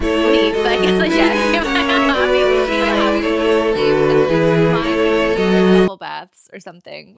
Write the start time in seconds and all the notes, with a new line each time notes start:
0.00 A3 E4 A4 C#5
0.53 G#3 F#4 D#5
0.78 F#3
1.06 G#3 E4 B4 E5
1.31 D#4 G#5
1.62 A#3 C#4 C#5 F#5
1.87 E5
2.12 B3 F#4 B4 D5
2.43 A3
2.66 G#3 E4 E5
2.93 D5
3.21 A3 A4 C#5
3.75 D3 F#4 B4
4.28 E3 E4 G#4
4.82 A3 A4 C#5
5.36 F#3 F#4 D#5